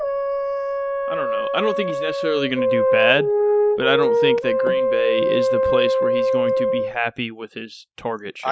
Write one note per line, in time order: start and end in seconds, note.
0.00 2.53 C#5
2.54 3.14 C5
3.14 3.78 G#4
3.80 4.42 A#4
4.42 6.94 C5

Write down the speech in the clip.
I don't know. I don't think he's necessarily going to do bad, but I don't think that Green Bay is the place where he's going to be happy with his target share.